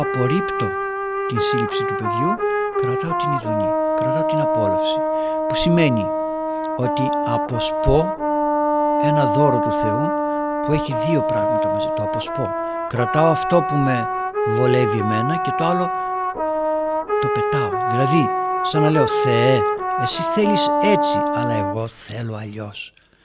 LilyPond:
\new Staff \with { instrumentName = "trombone" } { \time 4/4 \tempo 4 = 88 g'2 gis'8 g'8 f'8 gis'8 | g'8 f'8 dis'2.~ | dis'2 d'4 dis'4 | d'1 |
dis'2 e'4 fis'4~ | fis'4 gis'4 fis'2 | dis'4 gis'4 fis'4. gis'16 a'16 | gis'4 fis'8 e'8 d'2 | }